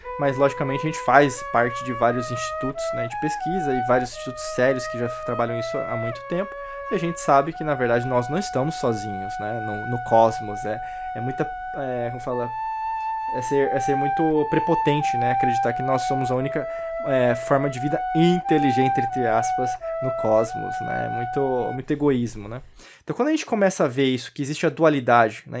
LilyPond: \new Staff \with { instrumentName = "flute" } { \time 4/4 \tempo 4 = 88 b'2 cis''4 dis''4 | e''8 gis''8 fis''4 dis''2 | e''4 cis''2 fis''4~ | fis''1~ |
fis''2 a''2 | g''4 a''4 g''4 fis''4 | e''2 fis''4 g''4 | fis''4 e''4 fis''2 | }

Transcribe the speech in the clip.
mas logicamente a gente faz parte de vários institutos né, de pesquisa e vários institutos sérios que já trabalham isso há muito tempo. E a gente sabe que, na verdade, nós não estamos sozinhos né, no, no cosmos. É, é muita, é, como fala, é ser, é ser muito prepotente, né? Acreditar que nós somos a única é, forma de vida inteligente, entre aspas, no cosmos, né? Muito, muito egoísmo, né? Então, quando a gente começa a ver isso, que existe a dualidade, né?